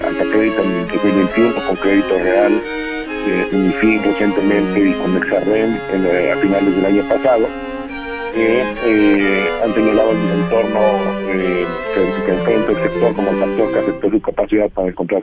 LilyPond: <<
  \new Staff \with { instrumentName = "violin" } { \time 4/4 \tempo 4 = 137 cis''2 dis''4 e''8 fis''8 | gis''2 fis''4 gis''4 | f''2 dis''2 | f''1~ |
f''2 g''4 gis''4 | g''4 f''4 dis''4 d''4~ | d''2 e''2 | d''4 c''8 a'8 b'4 c''4 | }
  \new Staff \with { instrumentName = "violin" } { \time 4/4 gis'4 cis''4 c''4 cis''4 | dis''4 ais'2 gis'4~ | gis'4 ais'2 gis'4~ | gis'1~ |
gis'2 ais'4 c''4 | cis''8 c''8 d''4 c''2 | b'2 c''2~ | c''8 b'8 c''4 g'2 | }
  \new Staff \with { instrumentName = "viola" } { \time 4/4 e'2 gis'2~ | gis'8 fis'8 f'4 dis'2 | cis'2. c'4 | cis'1~ |
cis'2. dis'4 | ais'4 gis'4 g'4 gis'4 | g'2. a'4~ | a'8 g'16 f'16 g'8 f'16 e'16 d'4 e'4 | }
  \new Staff \with { instrumentName = "cello" } { \time 4/4 cis'4 a4 gis4 cis'4 | c'4 d'4 dis'4 c'4 | cis'4 ais4 fis4 gis4 | cis1 |
cis'4 c'4 ais4 gis4 | ais4 b4 c'4 f4 | g2 c'8 b8 a8 g8 | f8 d8 e8 f8 g4 c4 | }
>>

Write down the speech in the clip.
Alta Crédito en 2021, con Crédito Real, eh, Unifin recientemente y con Exarren en, a finales del año pasado que eh, han señalado el entorno eh, que, enfrenta el sector como el factor que afectó su capacidad para encontrar